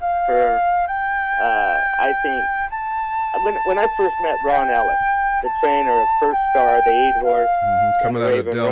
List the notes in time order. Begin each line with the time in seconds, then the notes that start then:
0.00 F5
0.87 G5
2.70 A5
4.51 G5
5.43 A5
6.31 G5
7.23 F5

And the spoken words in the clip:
for uh, I think when when I first met Ron Ellis, the trainer of First Star, the eight horse, hmm Coming out of Delmar.